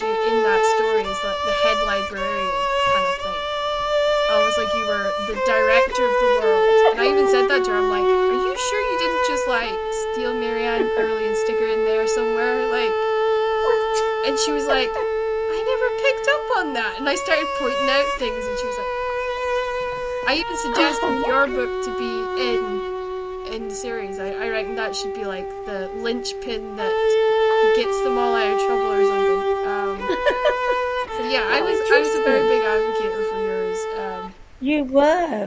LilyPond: \new Staff \with { instrumentName = "violin" } { \time 4/4 \tempo 4 = 56 a'4 d''4 cis''4 d''4~ | d''4 c''8 b'8 a'8 g'8 fis'4 | b'4 a'2.~ | a'1 |
cis''4 b'2 ais'4 | fis'2 g'2~ | g'4 a'4 g'2 | b'4 a'2. | }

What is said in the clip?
you in that story as like the head librarian kind of thing. Almost like you were the director of the world. And I even said that to her. I'm like, are you sure you didn't just like steal Marianne Curley and stick her in there somewhere? Like, and she was like, I never picked up on that. And I started pointing out things, and she was like, I even suggested your book to be in in the series. I, I reckon that should be like the linchpin that gets them all out of trouble or something. Um, so yeah, I Oh, was I was a very big advocate for yours. Um, You were.